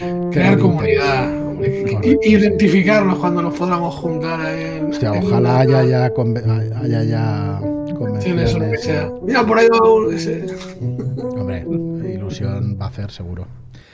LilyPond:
\new Staff \with { instrumentName = "tuba" } { \time 4/4 \tempo 4 = 150 f4 d4 a8 g8 d'4 | g4 a2 d4 | d'4 cis'4 b4 cis'4 | d'4 gis4 a2 |
a,4 d2 d'4 | b4 ais4 b4 fis4 | g8 fis8 e4 fis4 b,4 | b4 e4 fis4 b,4 | }